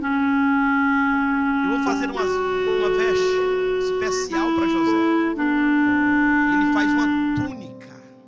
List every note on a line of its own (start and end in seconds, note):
0.00 2.14 C#4
2.14 4.28 F#4
4.30 5.35 E4
5.35 7.50 D4